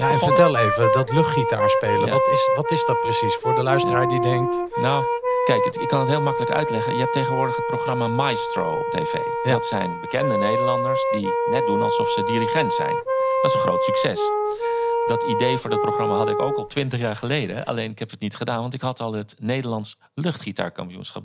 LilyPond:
\new Staff \with { instrumentName = "saxophone" } { \time 4/4 \tempo 4 = 115 ais'8 c''8 d''8 c''8 ais'4 c''8 ais'8 | c''4 ais'4. a'8 f'4~ | f'4 ais'4 b'4 ais'4~ | ais'1~ |
ais'2.~ ais'8 c''8~ | c''4. ais'2~ ais'8~ | ais'4 c''2 gis'4 | ais'2 gis'2 | }